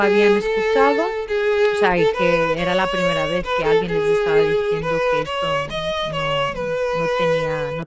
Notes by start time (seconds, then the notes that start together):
0.00 G#4
0.41 A4
1.28 G#4
1.97 A4
2.13 B4
2.57 C#5
3.43 B4
3.63 A4
3.88 G#4
4.82 B4
5.25 C#5
5.69 D#5
6.12 C#5
6.54 B4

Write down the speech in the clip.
habían escuchado, o sea, que era la primera vez que alguien les estaba diciendo que esto no, no tenía, no